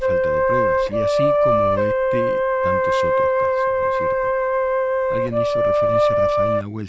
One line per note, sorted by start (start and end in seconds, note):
0.00 0.88 C5
0.91 1.76 D5
1.76 5.29 C5
5.31 6.61 D5